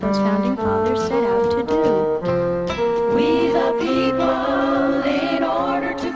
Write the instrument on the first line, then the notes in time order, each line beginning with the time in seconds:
bassoon
0.01 G3
0.56 A3
1.10 A#3
1.65 D#3
2.20 F3
2.76 A#3
3.84 C4
4.40 C#4
5.49 C#3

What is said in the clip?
those founding fathers set out to do. We the people, in order to